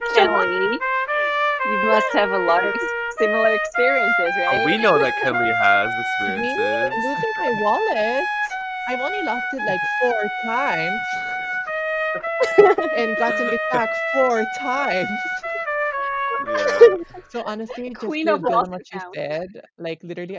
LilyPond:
\new Staff \with { instrumentName = "trumpet" } { \time 4/4 \tempo 4 = 113 ais'4. c''8 d''4 c''4 | ais'2 dis''4 f''4 | g''4 gis''4 f''4 fis''4 | gis''4 a''2 gis''4 |
fis''2 gis''4 fis''4~ | fis''2 dis''4 e''4 | dis''2 e''4 fis''4~ | fis''4 e''8 d''8 cis''4 d''4 | }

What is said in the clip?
Kelly, you must have a lot of similar experiences, right? Oh, we know that Kelly has Me experiences. losing my wallet. I've only lost it like four times and gotten it back four times. Yeah. So honestly, just Queen to of build lost on what you and said, like literally,